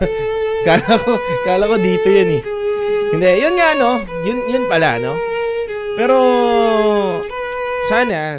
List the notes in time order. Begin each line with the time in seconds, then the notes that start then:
0.02 A4
0.83 B4
1.61 A4
2.43 G#4
3.24 C#5
4.07 B4
4.87 A#4
5.68 G#4
7.29 B4